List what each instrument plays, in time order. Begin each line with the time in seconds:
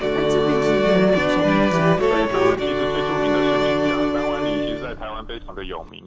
0.00 cello D3, viola A3, violin F#4 D5
0.85 cello F#3
1.15 cello B3, viola D4
1.42 cello G3, violin B4
1.71 cello E3, viola G4
1.98 cello A3, viola F#4, violin A4 C#5
2.13 viola E4
2.28 cello A2, viola F#4, violin G4
2.57 cello D3, viola D4, violin F#4 D5